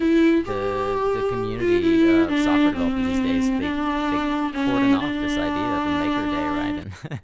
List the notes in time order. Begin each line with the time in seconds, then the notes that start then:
0.00 E4
0.45 G4
1.60 F4
1.82 E4
2.28 D4
2.73 C4
3.61 D4
4.53 C#4
5.00 D4